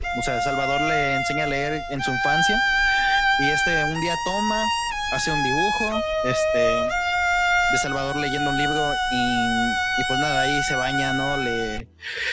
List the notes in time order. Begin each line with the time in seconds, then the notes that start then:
0.03 F5
1.98 G5
3.94 A#5
4.91 G#5
5.91 D#5
6.89 F5
7.85 F#5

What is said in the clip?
O sea, Salvador le enseña a leer en su infancia. Y este un día toma, hace un dibujo, este, de Salvador leyendo un libro y, y pues nada, ahí se baña, ¿no? Le